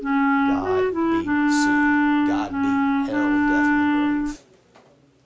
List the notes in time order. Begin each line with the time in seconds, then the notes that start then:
0.00 C#4
0.61 F#4
0.92 E4
1.23 D4
2.48 C#4
3.09 D4